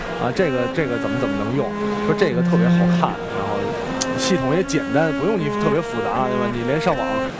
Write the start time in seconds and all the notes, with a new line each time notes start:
0.00 A#3
0.36 C4
0.77 C#4
1.55 G#3
2.31 F3
3.11 A#3
3.86 C4
4.63 C#4
5.38 G#3
5.76 A#3
6.17 G#3
6.54 A#3
6.93 C4